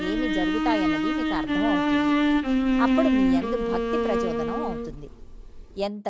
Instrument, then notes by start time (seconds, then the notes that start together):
viola
0.00 D#4
1.47 D4
2.43 C4
3.41 A#3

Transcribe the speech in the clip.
ఏమి జరుగుతాయన్నది మీకు అర్థం అవుతుంది. అప్పుడు మీ యందు భక్తి ప్రచోదనం అవుతుంది. ఎంత